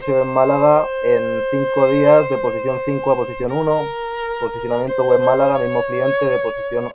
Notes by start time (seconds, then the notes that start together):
0.00 C5
3.49 A#4
4.87 C5
5.54 C#5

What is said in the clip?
SEO en Málaga en 5 días de posición 5 a posición 1, posicionamiento web Málaga, mismo cliente, de posición